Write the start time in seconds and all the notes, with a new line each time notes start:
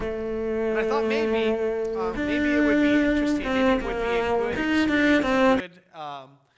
0.00 A3
2.16 D4
3.43 C4
3.80 A#3
4.55 D#4
4.88 D4
5.22 C4